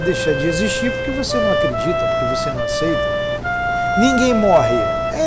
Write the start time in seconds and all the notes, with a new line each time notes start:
0.00 C5
1.28 D5
1.71 E5
2.54 D5
3.42 F5
4.27 E5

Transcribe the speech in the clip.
deixar de existir porque você não acredita, porque você não aceita. Ninguém morre. É